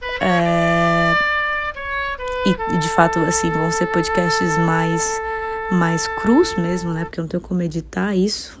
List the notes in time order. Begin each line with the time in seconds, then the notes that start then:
0.01 B4
0.19 C#5
0.45 D5
1.74 C#5
2.18 B4
2.58 A4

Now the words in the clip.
É, e, de fato, assim, vão ser podcasts mais, mais crus mesmo, né? Porque eu não tenho como editar isso.